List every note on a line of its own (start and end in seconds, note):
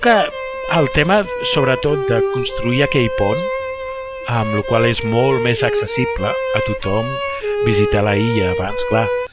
0.01 0.30 D5
0.30 1.23 C5
1.23 1.85 B4
1.88 2.48 G4
2.48 4.32 C5
4.32 4.63 C#5
4.63 4.93 C5
4.96 5.57 A#4
5.57 5.86 G#4
5.86 6.17 A#4
6.17 6.79 C5
6.81 7.41 C#5
7.41 8.02 G#4
8.02 8.64 A#4
8.69 9.27 B4